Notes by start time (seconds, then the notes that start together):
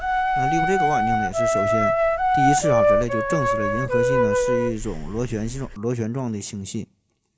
0.00 F#5
1.32 E5
2.17 F#5
2.61 D5
3.07 C#5
3.88 B4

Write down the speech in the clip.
那利用这个望远镜呢，也是首先。第一次啊，人类就证实了银河系呢是一种螺旋状螺旋状的星系。